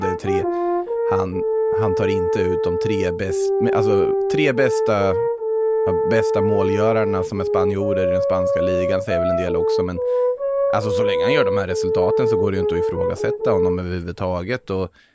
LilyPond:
\new Staff \with { instrumentName = "horn" } { \time 4/4 \tempo 4 = 139 a'8 g'8 f'4 ais'4 a'4~ | a'2.~ a'8 g'8~ | g'2~ g'8 a'4 ais'8~ | ais'8 a'2.~ a'8~ |
a'4 gis'4 cis''2~ | cis''4 e''4 a'4 b'4 | cis''4 b'2 a'4~ | a'4 gis'8 a'8 b'8 gis'8 a'4 | }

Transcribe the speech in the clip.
Det är tre, han, han tar inte ut de tre, bäst, alltså, tre bästa, bästa målgörarna som är spanjorer i den spanska ligan, säger väl en del också, men alltså så länge han gör de här resultaten så går det ju inte att ifrågasätta honom överhuvudtaget. Och han,